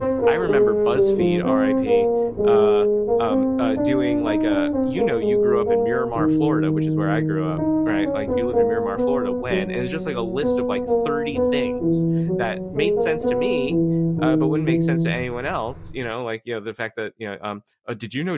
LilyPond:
\new Staff \with { instrumentName = "tuba" } { \time 4/4 \tempo 4 = 127 c'8 ais8 gis4 g8 f8 c'4 | ais4 gis4. ais8 c'4 | d'4 dis'8 d'8 c'8 ais8 gis4 | ais4 dis2. |
dis'4 cis'8 b8 ais4 b4 | fis2 b4 ais4 | b4 e4 fis4 gis8 ais8 | b4 e4 dis4 e4 | }